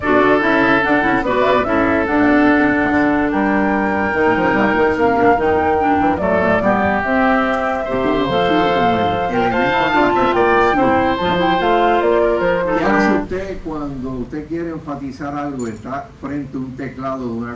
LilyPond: <<
  \new Staff \with { instrumentName = "flute" } { \time 4/4 \tempo 4 = 145 d''4 e''4 fis''4 d''4 | e''4 fis''2. | g''1 | f''4 g''2 d''4~ |
d''4 e''2. | f''2~ f''8 g''8 a''4~ | a''4 g''2 a''8 g''8 | f''4 d''4 c''4 ais'4 | }
  \new Staff \with { instrumentName = "oboe" } { \time 4/4 a'2. b'4 | a'1 | ais'1~ | ais'2. a'4 |
g'2. c''4~ | c''2. f''4~ | f''8 e''8 d''4 c''2~ | c''4. ais'4 a'8 g'4 | }
  \new Staff \with { instrumentName = "clarinet" } { \time 4/4 fis'4 e'4 d'8 e'8 fis'4 | e'4 d'2.~ | d'2 dis'2~ | dis'8 d'8 dis'4 d'4 a4 |
b4 c'2 g'4 | a'2~ a'8 ais'8 c''4 | f'2 e'4 f'8 e'8 | f'2~ f'8 dis'8 d'4 | }
  \new Staff \with { instrumentName = "bassoon" } { \time 4/4 d'4 cis'4 d'8 cis'8 b4 | cis'4 d'2 d4 | g2 dis8 f8 g8 dis8 | ais4 dis4. e8 fis4 |
g4 c'2 c4 | f2. f'8 e'8 | d'8 c'8 ais4 c'4 f4 | a4 ais4 f4 g4 | }
>>